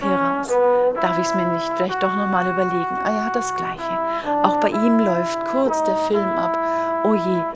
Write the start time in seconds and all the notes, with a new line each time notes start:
0.00 C#4
0.48 B3
0.95 E4
1.88 F#4
3.78 E4
4.24 D4
4.71 E4
5.68 D#4
6.13 E4